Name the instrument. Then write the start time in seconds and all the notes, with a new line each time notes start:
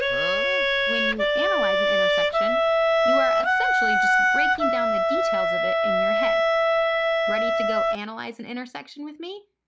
clarinet
0.00 C#5
1.18 D5
2.32 E5
3.44 F#5
4.58 E5